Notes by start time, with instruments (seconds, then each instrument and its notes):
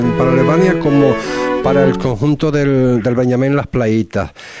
0.00 cello E3, viola E4, violin G#4 B4
0.83 cello A3, violin A4 C#5
1.22 cello B3, viola D4, violin F#4 B4
1.62 cello F#3, viola C#4, violin A4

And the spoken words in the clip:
para Alemania como para el conjunto del, del Benjamín Las Playitas.